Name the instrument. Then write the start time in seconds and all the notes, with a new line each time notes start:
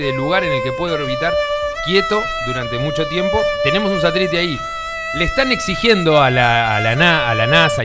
violin
0.00 C5
0.87 D5
1.74 E5
2.60 D5
4.34 E5
6.09 F5
6.96 D5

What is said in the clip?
de lugar en el que puede orbitar quieto durante mucho tiempo. Tenemos un satélite ahí. Le están exigiendo a la, a la, Na- a la NASA